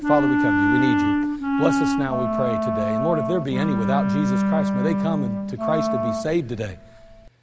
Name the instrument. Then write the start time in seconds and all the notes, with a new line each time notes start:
clarinet
0.00 D4
1.38 C#4
2.06 A3
3.48 G3
5.56 A3